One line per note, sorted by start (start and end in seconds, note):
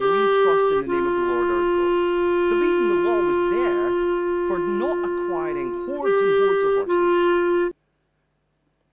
0.00 0.84 G4
0.86 6.00 F4
6.02 6.85 G4
6.85 7.71 F4